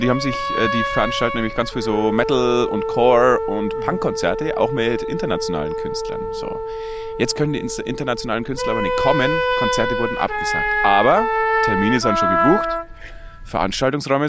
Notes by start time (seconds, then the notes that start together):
0.00 C#5
1.71 A4
8.56 B4
10.28 G#4
11.14 A4
12.01 E4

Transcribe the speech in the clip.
Die haben sich, äh, die veranstalten nämlich ganz viel so Metal und Core und Punk-Konzerte, auch mit internationalen Künstlern. So. Jetzt können die internationalen Künstler aber nicht kommen. Konzerte wurden abgesagt. Aber Termine sind schon gebucht. Veranstaltungsräume